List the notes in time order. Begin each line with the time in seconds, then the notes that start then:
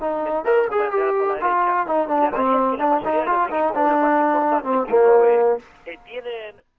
0.00 D#4
0.44 A#4
0.71 G#4
0.90 G4
1.41 F4
1.86 D#4
2.07 D4
2.35 C4
2.77 D4
3.04 D#4
3.26 F4
3.50 D#4
3.74 D4
4.63 C4
4.89 A#3